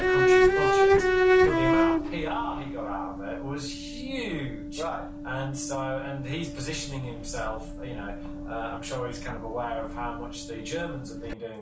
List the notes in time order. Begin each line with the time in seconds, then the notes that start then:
0.00 F#4
0.48 G4
0.98 F#4
1.48 E4
1.96 D4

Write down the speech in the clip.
a, a country's budget, but the amount of PR he got out of it was huge. Right. And so, and he's positioning himself, you know, uh, I'm sure he's kind of aware of how much the Germans have been doing